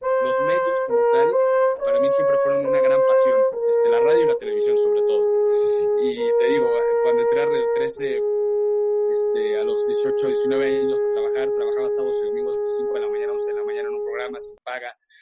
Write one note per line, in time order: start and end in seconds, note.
0.01 0.89 C5
0.89 1.32 A#4
1.32 1.76 C5
1.78 2.64 C#5
2.64 3.52 C5
3.52 4.40 A#4
4.42 6.16 G#4
6.16 7.93 A#4
7.96 14.58 G#4